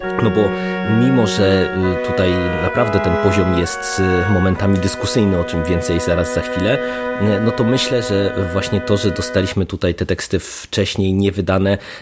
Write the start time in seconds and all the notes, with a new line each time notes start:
0.00 F#3 F#4 A#4 C#5
1.81 B3 B4 D#5
2.29 A#3
2.72 G#3 G#4 E5
3.62 A#3 F#4 C#5 F#5
4.54 B3 B4 D#5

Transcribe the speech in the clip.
No bo mimo, że y, tutaj naprawdę ten poziom jest y, momentami dyskusyjny, o czym więcej zaraz za chwilę, y, no to myślę, że właśnie to, że dostaliśmy tutaj te teksty wcześniej niewydane,